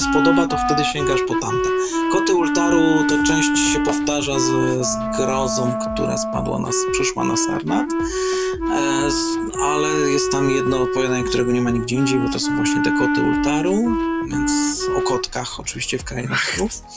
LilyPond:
\new Staff \with { instrumentName = "clarinet" } { \time 4/4 \tempo 4 = 126 cis'4 b4 fis'8. e'16 fis'4 | e'4 d'2.~ | d'4 e'4 a2~ | a2 fis'4 e'4 |
d'8 e'8 fis'4 e'2 | fis'1~ | fis'4 cis'4 d'2~ | d'4 e'4 d'4 fis'4 | }